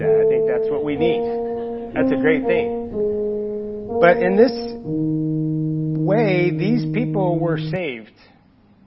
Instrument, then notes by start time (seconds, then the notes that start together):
tuba
0.00 A3
0.96 A#3
1.96 C4
2.42 A#3
2.92 G#3
3.88 A#3
4.84 D#3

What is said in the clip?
that. I think that's what we need. That's a great thing. But in this way, these people were saved